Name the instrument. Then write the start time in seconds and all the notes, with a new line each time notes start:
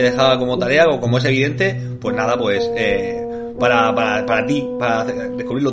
tuba
0.00 B3
0.55 F#3
1.04 B2
2.04 B3
2.54 A#3
3.57 B3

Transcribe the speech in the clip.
dejaba como tarea, o como es evidente, pues nada, pues eh, para, para, para ti, para descubrirlo